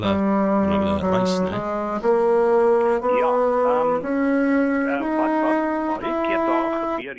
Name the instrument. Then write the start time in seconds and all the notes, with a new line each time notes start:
bassoon
0.02 G3
1.00 F#3
1.50 G#3
2.01 A#3
3.00 B3
4.02 C#4
5.00 D#4
6.01 E4